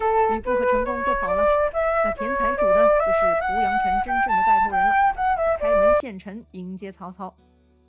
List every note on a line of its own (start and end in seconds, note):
0.00 0.41 A4
0.45 0.85 B4
0.85 1.27 C#5
1.27 1.70 D5
1.73 2.16 E5
2.16 2.57 C#5
2.57 2.99 D5
2.99 3.40 E5
3.40 4.05 F#5
4.07 4.28 G5
4.28 4.70 A5
4.71 5.14 G5
5.15 5.36 F#5
5.36 5.58 E5
5.60 6.00 D5